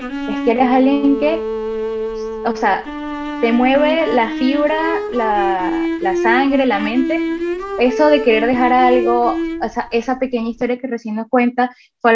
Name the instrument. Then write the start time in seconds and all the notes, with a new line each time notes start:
viola
0.00 B3
0.09 C#4
0.56 A3
2.86 D4
3.73 C4
3.99 D4
4.20 D#4
4.67 G#4
5.14 G4
5.35 F4
5.60 E4
6.00 F4
6.46 C4
6.71 D4
6.93 E4
7.39 F4
7.59 G4
7.86 A4
8.28 D4
8.55 E4
8.76 F4
9.22 E4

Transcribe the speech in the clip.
es que eres alguien que, o sea, te mueve la fibra, la, la sangre, la mente. Eso de querer dejar algo, o sea, esa pequeña historia que recién nos cuenta, fue